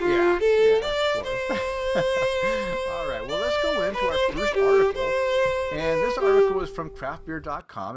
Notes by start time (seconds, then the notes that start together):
0.00 F4
0.40 A4
0.81 D5
1.24 C5
3.28 D5
3.93 B4
4.11 C5
4.37 D5
4.54 G4
4.95 C5
5.78 B4
6.19 G4